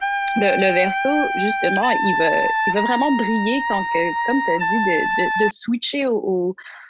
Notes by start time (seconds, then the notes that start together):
0.00 G5
1.82 A5
2.75 A#5
4.59 A5